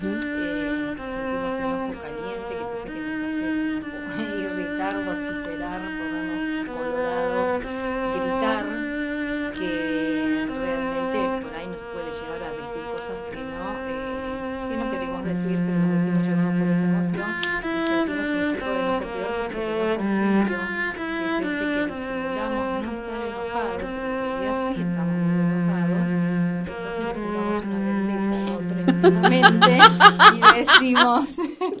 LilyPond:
\new Staff \with { instrumentName = "cello" } { \time 4/4 \tempo 4 = 63 d'4 c'4 ais4 dis'4 | d'2 dis'4 b4 | c'4 d'4 dis'4 c'4 | ais2 c'2 |
f2 f'8 e'8 d'8 c'8 | ais8 a8 g8 f'8 e'8 d'8 c'4 | ais4 c'4 f2 | ais8 gis8 g4 f2 | }